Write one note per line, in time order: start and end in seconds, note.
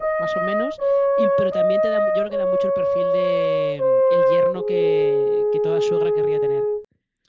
0.00 0.76 D#5
0.78 1.52 C#5
1.52 2.28 D#5
2.30 3.78 C#5
3.78 4.54 C5
4.55 6.83 G#4